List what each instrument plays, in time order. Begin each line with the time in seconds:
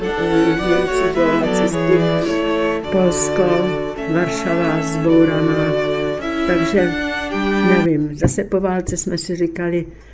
0.00 viola D4, cello D4, violin A4 F#5
0.30 cello C#4, viola E4
0.57 cello B3, violin D5
0.63 viola F#4
0.85 cello A3, violin C#5
1.14 cello G#3, viola B3, violin B4 E5
1.42 cello F#3, violin A4 D5
1.70 cello E3, viola E4, violin G#4 C#5
1.98 violin D5
2.23 cello A3, violin A4 C#5
2.82 cello D3, viola F#4, violin D5
3.96 cello A3, viola C#4, violin E5
5.08 cello D3, viola F#4, violin D5
6.18 cello C#4, viola E4, violin E5
6.75 viola D4, cello D4, violin F#5
7.29 cello G3, violin G4 G5